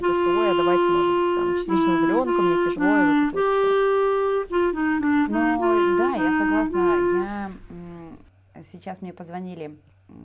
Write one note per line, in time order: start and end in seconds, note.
0.00 1.65 F4
1.65 2.21 E4
2.23 2.75 F4
2.75 3.31 D4
3.33 4.45 G4
4.50 4.72 F4
4.72 4.99 D#4
4.99 5.27 D4
5.29 5.57 D#4
5.58 6.13 F4
6.13 6.69 D#4
6.69 7.25 F4